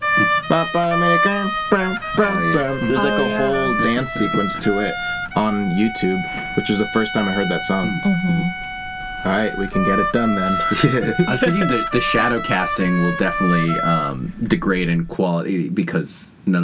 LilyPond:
\new Staff \with { instrumentName = "oboe" } { \time 4/4 \tempo 4 = 136 d''4 dis''4 d''4 dis''4 | f''8 dis''8 d''4 c''2 | d''4 e''4. f''4. | fis''1~ |
fis''1~ | fis''2 d''4 e''4~ | e''4 fis''4 e''4 d''4 | e''8 d''8 cis''4 d''4 e''4 | }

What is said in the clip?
there's like Oh, a yeah. whole dance sequence to it on YouTube, which was the first time I heard that song. All right, we can get it done then. I was thinking that the shadow casting will definitely um, degrade in quality because none